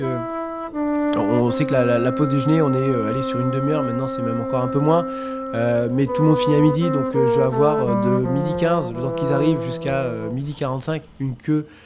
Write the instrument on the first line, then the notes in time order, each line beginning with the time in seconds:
bassoon
0.00 E4
0.71 D4
1.45 C4
6.05 B3
6.79 C4
7.12 A#3
7.50 A3
7.84 G3
8.21 F3
8.91 E3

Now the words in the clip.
euh, on sait que la, la- la pause déjeuner, on est euh, allé sur une demi-heure. Maintenant, c'est même encore un peu moins. Euh, mais tout le monde finit à midi. Donc, euh, je vais avoir euh, de midi 15, le temps qu'ils arrivent, jusqu'à euh, midi 45, une queue